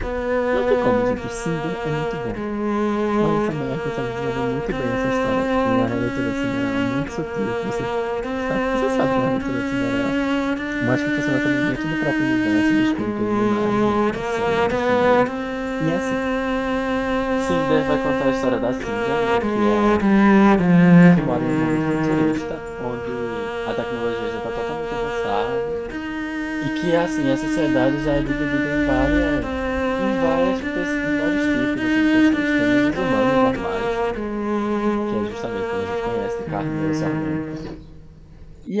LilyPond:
\new Staff \with { instrumentName = "cello" } { \time 4/4 \tempo 4 = 51 b4 ais4 gis4 ais4 | c'4 cis'4 ais4 c'4 | cis'4 d'4 dis'4 gis4 | ais8 b8 c'2. |
ais8 gis8 g8 f8 dis4 ais4~ | ais2 dis'2 | d'4 c'4 d'4 dis'8 d'8 | c'8 ais8 gis4 ais4 dis4 | }